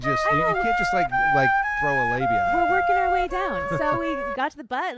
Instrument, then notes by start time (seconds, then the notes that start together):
flute
0.02 D#5
0.54 F5
1.11 G5
1.62 G#5
2.19 F5
3.29 C#5